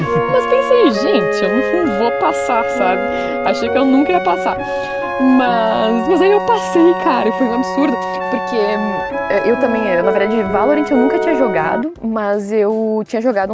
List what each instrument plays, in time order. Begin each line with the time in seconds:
0.00 tuba A#3, trombone F4, horn A#4, trumpet C#5
0.47 horn C#5
0.91 tuba G#3, trombone G#4, trumpet D#5
1.39 horn C5
1.83 tuba C#4, horn C#5, trumpet F5
2.74 tuba B3
3.65 tuba A#3, trombone F#4, trumpet F#5
4.09 tuba F#3
4.56 tuba C#4, trumpet G#5
5.01 trombone F4
5.45 tuba F#3, trombone F#4, trumpet A#5
8.20 trumpet A5
9.10 tuba C#4, trombone E4, trumpet G#5
9.56 tuba B3
9.99 tuba A3, trumpet F#5
10.48 tuba G#3
10.91 tuba A3, trombone D#4, horn F#4
11.60 tuba F#3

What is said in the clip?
Mas pensei, gente, eu não vou passar, sabe? Achei que eu nunca ia passar. Mas, mas aí eu passei, cara, e foi um absurdo, porque é, eu também, eu, na verdade, Valorant eu nunca tinha jogado, mas eu tinha jogado